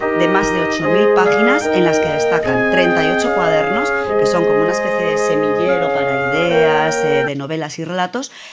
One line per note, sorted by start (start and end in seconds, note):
0.00 0.81 D#4
0.00 0.79 G4
0.00 0.79 A#4
0.00 1.21 D#5
0.81 1.61 G#3
0.81 1.62 G#4
0.81 1.22 C5
1.23 1.63 D5
1.23 1.60 F5
1.60 2.01 D#4
1.60 2.43 A#4
1.60 3.67 D#5
1.60 2.41 G5
2.03 2.44 A#3
2.43 3.24 C4
2.43 6.48 G#4
2.43 2.83 G#5
2.83 3.23 G5
3.24 4.05 C#4
3.24 4.05 F5
3.67 4.06 C#5
4.06 5.66 G#3
4.06 5.68 C5
4.06 5.68 D#5
5.66 6.47 C#4
5.66 7.28 C#5
5.66 6.49 F5
6.48 7.28 A#3
6.48 7.28 A#4
6.48 7.28 G5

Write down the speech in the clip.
de más de 8.000 páginas en las que destacan 38 cuadernos, que son como una especie de semillero para ideas, eh, de novelas y relatos,